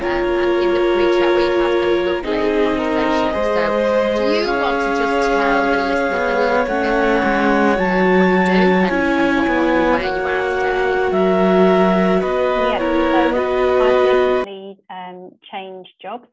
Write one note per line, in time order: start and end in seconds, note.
0.00 2.23 A#3
0.00 2.22 F4
0.00 2.23 A#4
0.00 2.22 C#5
2.22 3.34 C4
2.22 3.31 D#4
2.22 2.78 G#4
2.22 4.44 D#5
2.78 3.33 A#4
3.31 4.45 G#3
3.31 6.65 G#4
3.31 4.44 C5
4.44 6.11 C#4
4.44 11.12 C#5
4.44 6.66 F5
6.11 6.66 B3
6.66 7.22 A3
6.66 7.75 C#4
6.66 7.78 F#5
7.23 7.78 G#3
7.75 8.89 F#3
7.75 8.87 F#4
7.75 8.88 A5
8.88 9.45 C#4
8.88 9.98 E4
8.88 9.99 G#5
9.46 10.00 B3
9.98 11.11 A#3
9.98 12.76 F#4
9.98 11.11 F#5
11.11 12.22 F#3
11.11 12.20 A#4
11.11 12.21 E5
12.20 14.44 B3
12.20 12.75 B4
12.20 12.76 D#5
12.76 13.34 E4
12.76 13.35 A#4
12.76 13.32 C#5
13.32 14.44 F#4
13.32 14.44 B4
13.32 14.43 D#5